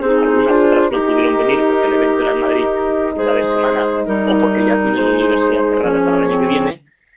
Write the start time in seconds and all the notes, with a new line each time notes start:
0.00 C4 D#4 G#4 C5
0.47 D4 F4
0.90 D#4 G4 A#4
3.15 G#3 G#4 C5
4.05 G3 D#4 A#4
4.94 G#3 G#4 C5
5.82 F3 C#4 C#5
6.28 C4